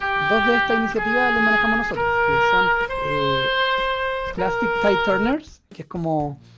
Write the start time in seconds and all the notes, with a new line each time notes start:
0.00 G4
0.97 G#4
1.95 A#4
2.89 C5
4.37 A#4